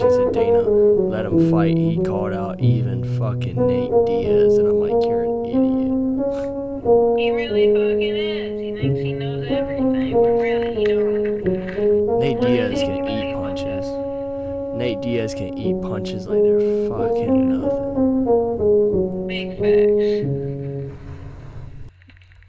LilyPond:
\new Staff \with { instrumentName = "tuba" } { \time 4/4 \tempo 4 = 92 b8 ais8 gis8 fis8 e4 fis4 | b,4. b8 ais8 gis4 ais8~ | ais8 c'4 cis'4 ais4 gis8~ | gis4. cis4 cis'8 c'8 ais8~ |
ais8 gis4 fis8 gis8 ais8 b8 cis'8~ | cis'1 | fis4 gis4 ais8 c'8 cis'8 c'8 | ais8 gis8 fis4 gis4 cis4 | }